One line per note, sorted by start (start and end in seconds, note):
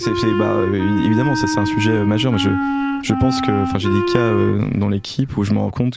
0.00 0.75 F4
0.75 2.27 D#4
2.27 3.03 C#4
3.04 3.80 C4
3.81 4.57 F4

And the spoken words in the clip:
C'est bah euh, évidemment ça c'est un sujet euh, majeur, mais je je pense que enfin j'ai des cas euh, dans l'équipe où je me rends compte